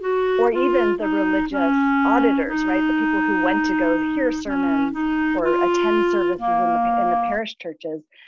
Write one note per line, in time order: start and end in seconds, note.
0.00 0.49 F#4
0.51 0.98 F4
0.98 1.47 D#4
1.49 2.46 C#4
2.46 4.43 D#4
4.44 4.91 C#4
4.91 5.41 D#4
5.41 6.38 F4
6.38 7.36 A#3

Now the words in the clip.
or even the religious auditors, right? The people who went to go hear sermons or attend services in the in the parish churches,